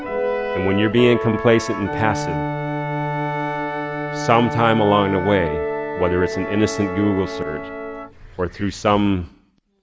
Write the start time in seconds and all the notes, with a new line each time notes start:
0.00 B3 B4 E5
0.07 G#3
0.93 A3 E4 A4 C#5
1.83 D3 D4 F#5
5.41 A3 E5
6.33 C#4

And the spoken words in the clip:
And when you're being complacent and passive, sometime along the way, whether it's an innocent Google search or through some